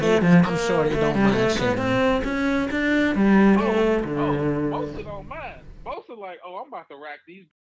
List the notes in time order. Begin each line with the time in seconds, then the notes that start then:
0.00 A3
0.21 F3
0.45 A#3
0.93 A3
1.14 G3
1.33 A3
1.58 B3
1.77 C4
2.24 C#4
2.70 D4
3.15 G3
3.58 A3
4.04 D3